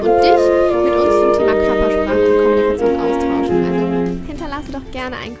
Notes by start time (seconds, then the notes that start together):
0.00 A3 F4 C5 F5
0.36 D#5
0.70 A#3 A#4 D5
1.04 G#3
1.38 G3 D#4 D#5
2.07 G#3 G#4 C5
2.77 A#3 C#4 F4 A#4
3.47 F3 C4 G#4